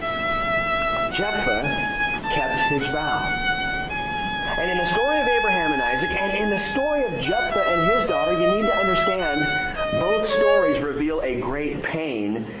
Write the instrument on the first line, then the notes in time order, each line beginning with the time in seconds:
violin
0.00 E5
1.11 F#5
1.63 G#5
2.23 A5
2.80 F#5
3.89 G#5
7.24 F#5
7.51 E5
8.07 D#5
8.61 E5
9.18 F#5
9.76 D#5
10.29 C#5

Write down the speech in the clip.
Jephthah kept his vow. And in the story of Abraham and Isaac, and in the story of Jephthah and his daughter, you need to understand both stories reveal a great pain